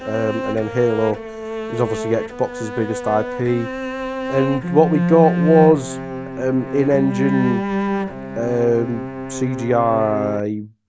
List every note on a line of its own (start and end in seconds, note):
0.00 0.58 C4
0.58 1.14 A#3
1.14 2.29 A3
2.29 3.45 B3
3.46 4.61 C4
4.62 5.74 F3
5.74 6.90 C3
6.92 8.08 G3
8.09 10.40 C3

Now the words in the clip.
Um, and then Halo is obviously Xbox's biggest IP. And what we got was um, in-engine um, CGI